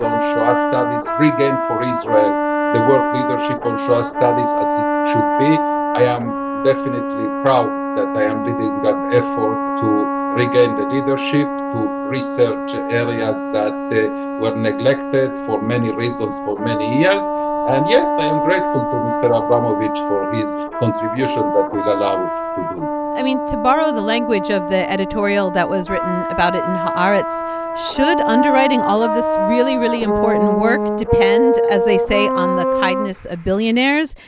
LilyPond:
\new Staff \with { instrumentName = "trombone" } { \time 4/4 \tempo 4 = 58 d'4 e'4 d'4. cis'8 | d'2 cis'2~ | cis'1~ | cis'1 |
d'1 | e'8 d'8 e'4 d'2~ | d'4 e'2 d'4 | dis'4 gis4 ais4 c'4 | }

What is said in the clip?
on Shoah studies, regain for Israel the world leadership on Shoah studies as it should be, I am definitely proud that I am leading that effort to regain the leadership, to research areas that uh, were neglected for many reasons for many years. And yes, I am grateful to Mr. Abramovich for his contribution that will allow us to do it. I mean, to borrow the language of the editorial that was written about it in Haaretz, should underwriting all of this really, really important work depend, as they say, on the kindness of billionaires?